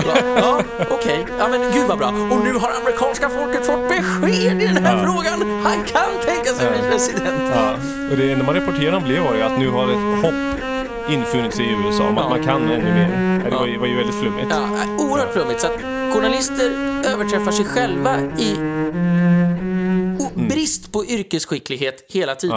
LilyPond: \new Staff \with { instrumentName = "cello" } { \time 4/4 \tempo 4 = 95 b4 ais4 b4 gis4 | ais4 b4~ b16 fis4.~ fis16~ | fis16 gis4 ais4 b4 c'8.~ | c'16 cis'2 c'4 gis8.~ |
gis16 cis'8 c'8 ais4 gis4 dis8.~ | dis16 f8 fis8 gis2~ gis8. | ais4 c'4 cis'4 gis4 | cis4 dis4 f4 fis4 | }